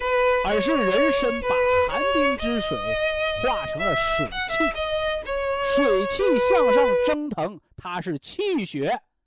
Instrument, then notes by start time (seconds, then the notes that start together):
violin
0.00 B4
0.49 C#5
1.42 B4
1.90 C#5
2.39 D#5
3.79 E5
4.31 F#5
4.49 E5
4.74 D#5
5.25 C#5
6.19 B4